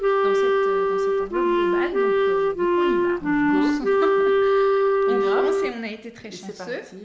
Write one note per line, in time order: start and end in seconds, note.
0.00 1.28 G4
1.30 1.91 F4
1.91 2.55 G4
2.55 3.19 F4
3.21 3.82 D4
3.82 5.72 G4